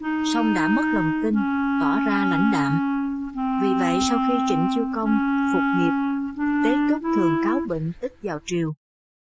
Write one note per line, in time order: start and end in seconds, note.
0.00 1.32 D#4
1.32 3.32 C#4
3.33 5.00 C4
5.00 6.33 C#4
6.34 7.00 D4
7.00 7.66 E4